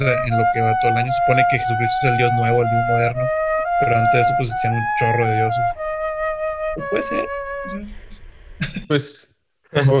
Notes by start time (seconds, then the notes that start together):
0.00 D#5
0.29 F5
0.53 F#5
1.06 F5
1.55 F#5
2.59 F5
3.13 D#5
3.64 F5
4.48 F#5
4.71 G#5
5.22 F#5
5.48 F5
5.75 D#5
6.77 C#5